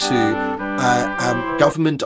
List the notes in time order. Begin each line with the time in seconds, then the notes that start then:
0.00 G2 B3 D4 G4
0.29 C4 A4
0.57 G3 D4 G4 B4
1.15 F#3 E4 C5
1.45 E3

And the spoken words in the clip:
to uh, um, government